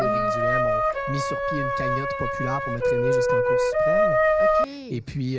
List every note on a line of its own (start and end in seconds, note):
0.00 0.92 D#5
0.94 2.78 C#5
2.79 3.72 B4
3.72 4.64 D#5